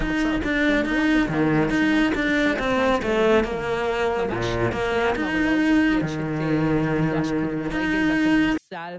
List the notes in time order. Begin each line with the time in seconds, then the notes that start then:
0.00 D#4
0.44 D4
0.85 D#4
1.28 D#3
1.70 D#4
2.14 D4
2.58 C4
3.02 A3
3.44 A#3
4.30 A#2
4.72 A#3
5.15 D#4
6.01 D#3
7.70 D#4